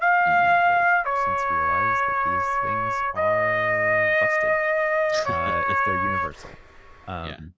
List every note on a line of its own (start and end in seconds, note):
0.00 1.05 F5
1.05 3.15 C#5
3.15 5.24 D#5
5.24 6.30 C#5